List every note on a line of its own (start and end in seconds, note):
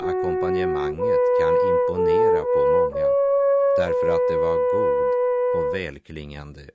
0.00 0.95 F#4
0.98 1.94 B4
1.94 2.41 A4
2.41 2.89 B4
2.92 3.86 C#5
3.86 5.80 B4